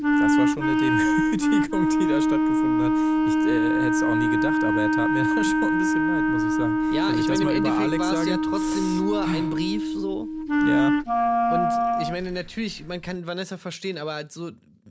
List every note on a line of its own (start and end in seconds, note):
0.00 0.55 D4
0.58 1.38 D#4
1.38 1.65 D4
1.67 10.47 D#4
10.47 11.02 D4
11.06 12.16 A#3